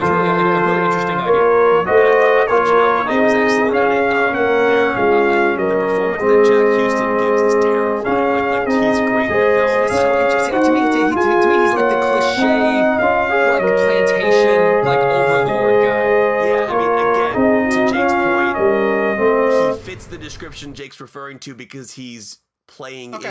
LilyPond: <<
  \new Staff \with { instrumentName = "trumpet" } { \time 4/4 \tempo 4 = 97 c''2 cis''4 dis''4 | cis''4 dis''4 f''4 fis''4 | f''4 dis''2.~ | dis''4 f''4 dis''2 |
f''4 fis''4 gis''4 fis''4~ | fis''4 f''4 dis''2 | f''4 dis''2 cis''4 | dis''4 f''4 dis''2 | }
  \new Staff \with { instrumentName = "horn" } { \time 4/4 a'2 ais'4 c''4 | ais'4 gis'2 ais'4 | f'4 ais'4 gis'2~ | gis'2. c''4 |
cis''4 c''8 ais'8 gis'4 cis''4 | dis''4. cis''4. c''4 | cis''4 c''2 ais'4 | gis'8 fis'8 f'4 ais'4 c''4 | }
  \new Staff \with { instrumentName = "trombone" } { \time 4/4 f'2. fis'4 | f'4 dis'4 cis'2~ | cis'2 c'2~ | c'4 cis'4 dis'4 gis'4~ |
gis'4 fis'4 f'2 | dis'4 f'8 gis'8 ais'4 gis'4~ | gis'2. f'4 | dis'4 cis'2 c'4 | }
  \new Staff \with { instrumentName = "tuba" } { \time 4/4 f2 ais4 a4 | ais4 c'4 cis'4 ais4 | gis4 fis4 gis2~ | gis4 cis'4 c'4 gis4 |
cis'4 dis'4 f'4 ais4 | c'4 cis'4 fis4 gis4 | cis4 gis2 ais4 | c'4 cis'4 g4 a4 | }
>>